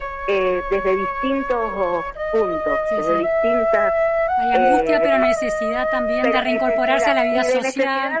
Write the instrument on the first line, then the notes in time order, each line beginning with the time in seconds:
flute
0.00 C#5
2.15 D#5
3.21 E5
4.28 F#5
4.85 E5
5.36 D#5
6.44 E5